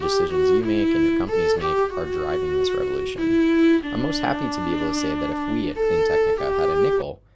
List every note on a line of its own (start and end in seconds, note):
0.00 0.30 G4
0.30 0.62 F#4
0.64 1.27 E4
1.28 1.60 A4
1.61 1.89 G4
1.89 3.17 F#4
3.17 3.82 E4
3.82 5.74 D4
5.76 6.37 A4
6.37 7.01 G4